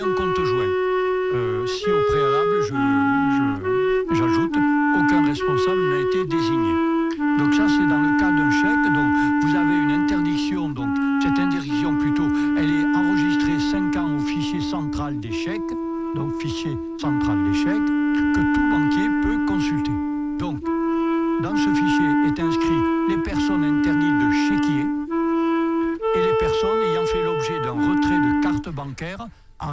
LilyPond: \new Staff \with { instrumentName = "clarinet" } { \time 4/4 \tempo 4 = 67 fis'2 gis'4 cis'4 | fis'8 e'8 d'4 fis'4 e'4 | d'1 | cis'4 d'2.~ |
d'4 e'2 d'4~ | d'2. e'4 | d'4 e'4 d'2 | e'4 a'2 d'4 | }